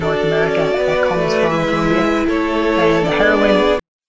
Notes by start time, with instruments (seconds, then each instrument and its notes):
0.00 cello D4, viola F#4, violin A4 D5
0.38 cello C#4
0.76 cello B3, violin B4
1.14 cello A3
1.49 cello G#3, viola E4, violin E5
2.26 cello A3, violin A4 C#5
3.02 viola D4, violin D5
3.08 cello B3
3.41 violin G#4